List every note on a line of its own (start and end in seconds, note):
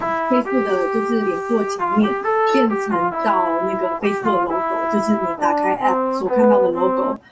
0.00 0.45 E4
0.45 1.79 G4
1.79 2.01 F4
2.03 2.24 G4
2.24 2.68 A4
2.69 2.91 G4
2.91 3.12 F4
3.12 4.02 E4
4.03 4.24 G4
4.24 4.46 F4
4.49 5.39 E4
5.39 5.79 D4
5.79 6.24 C4
6.28 6.73 B3
6.73 7.16 C4